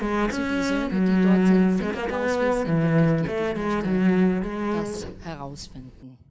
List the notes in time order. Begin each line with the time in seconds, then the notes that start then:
0.00 G#3
0.30 C#4
0.91 F#3
1.81 G#3
1.93 A#3
2.09 B3
2.66 E3
3.27 A3
3.55 G#3
3.83 F#3
4.42 G#3